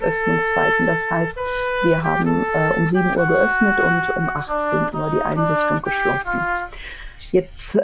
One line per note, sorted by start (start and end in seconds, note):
0.00 1.33 A4
1.36 2.03 B4
2.03 2.24 G4
2.24 2.91 A4
2.94 3.16 G4
3.16 4.47 F#4
4.47 4.91 D4
4.92 5.35 D#4
5.35 5.79 D4
5.84 6.24 G4
6.24 6.69 F4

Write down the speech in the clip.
Öffnungszeiten. Das heißt, wir haben äh, um 7 Uhr geöffnet und um 18 Uhr die Einrichtung geschlossen. Jetzt